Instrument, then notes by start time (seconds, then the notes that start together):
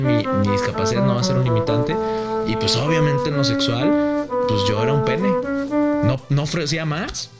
bassoon
0.03 D4
0.23 C4
0.45 B3
0.72 A3
0.93 G3
1.20 F#3
1.44 E3
1.65 D3
1.87 A3
2.83 B3
3.30 C#4
3.79 D4
4.29 B3
4.74 A3
5.18 B3
5.42 C#4
5.69 D4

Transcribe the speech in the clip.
mi, mi discapacidad no va a ser un limitante. Y pues obviamente en lo sexual, pues yo era un pene no, no ofrecía más.